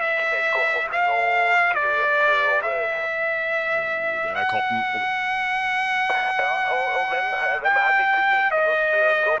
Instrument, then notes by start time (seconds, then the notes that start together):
trumpet
0.00 E5
0.92 F5
1.74 D5
2.62 E5
4.34 F#5
7.64 G5
8.51 D#5